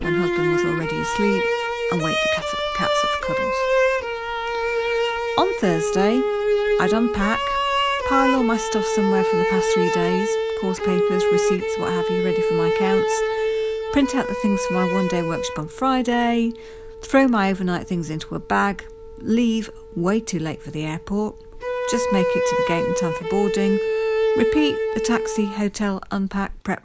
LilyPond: \new Staff \with { instrumentName = "violin" } { \time 4/4 \tempo 4 = 75 f'4 ais'4. dis''8 d''4 | c''4 ais'2 gis'4~ | gis'4 cis''4 b'8 a'4.~ | a'4. gis'4 a'4.~ |
a'4. b'2 a'8~ | a'1~ | a'2. b'4~ | b'4 a'2. | }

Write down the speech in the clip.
when husband was already asleep, and wake the cat, cats up for cuddles. On Thursday, I'd unpack, pile all my stuff somewhere from the past three days course papers, receipts, what have you, ready for my accounts, print out the things for my one day workshop on Friday, throw my overnight things into a bag, leave way too late for the airport, just make it to the gate in time for boarding, repeat the taxi, hotel, unpack, prep